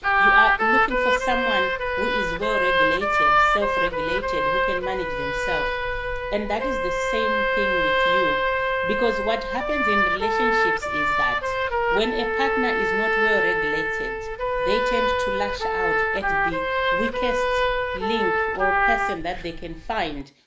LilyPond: \new Staff \with { instrumentName = "oboe" } { \time 4/4 \tempo 4 = 100 g'4 a'8 b'8 c''4 b'4 | c''4 d''4 c''8 b'8 c''4 | b'2. c''4~ | c''1 |
d''4 a'4 d''4 c''8 ais'8 | a'1 | b'2 a'4 g'8 c''8~ | c''8 b'4. a'4 g'4 | }